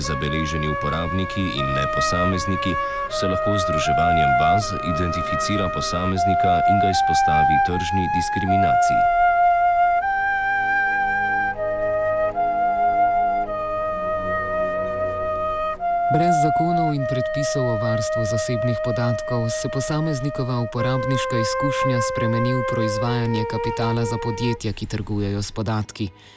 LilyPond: \new Staff \with { instrumentName = "flute" } { \time 4/4 \tempo 4 = 78 cis''2 dis''4 cis''4 | dis''4 f''4 dis''2 | f''4 g''4 gis''4 f''4~ | f''4 g''2 dis''4 |
f''4. dis''2~ dis''8~ | dis''8 f''4. dis''2~ | dis''2. c''4~ | c''2 ais'2 | }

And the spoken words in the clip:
zabeleženi uporabniki in ne posamezniki, se lahko z združevanjem baz identificira posameznika in ga izpostavi tržni diskriminaciji. Brez zakonov in predpisov o varstvu zasebnih podatkov se posameznikova uporabniška izkušnja spremeni v proizvajanje kapitala za podjetja, ki trgujejo s podatki,